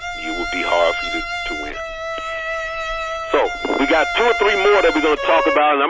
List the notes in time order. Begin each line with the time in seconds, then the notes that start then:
0.00 F5
1.73 E5
3.44 F5
5.16 C#5